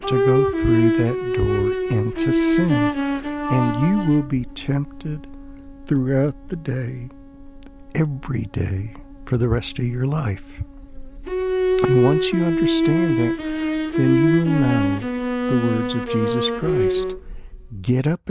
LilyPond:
\new Staff \with { instrumentName = "viola" } { \time 4/4 \tempo 4 = 112 g'4 e'4 fis'2 | e'4 d'8 cis'8 d'2 | cis'1~ | cis'1~ |
cis'1~ | cis'4 fis'2 e'4~ | e'4 dis'4 e'4 cis'4 | b2 ais4 fis4 | }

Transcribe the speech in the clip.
to go through that door into sin. And you will be tempted throughout the day, every day, for the rest of your life. And once you understand that, then you will know the words of Jesus Christ Get up